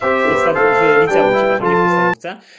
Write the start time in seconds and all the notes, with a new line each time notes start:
0.00 C4 G4 C5 E5
0.29 B3
0.54 A3 A4 F5
1.06 G3 D4 B4 G5
1.33 E4
1.60 F3 F4 A4 A5
1.88 B4